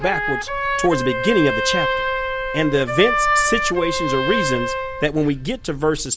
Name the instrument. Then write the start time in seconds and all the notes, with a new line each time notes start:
oboe
0.00 G#4
0.46 C#5
0.90 C5
2.86 D5
3.74 C5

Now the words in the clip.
backwards towards the beginning of the chapter and the events, situations, or reasons that when we get to verses